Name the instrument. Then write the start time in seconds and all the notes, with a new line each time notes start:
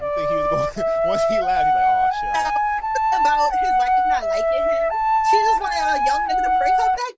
flute
0.00 D5
0.75 E5
1.42 F#5
2.10 G#5
2.81 A5
3.49 F#5
4.20 E5
4.90 A5
5.60 G#5
6.26 F#5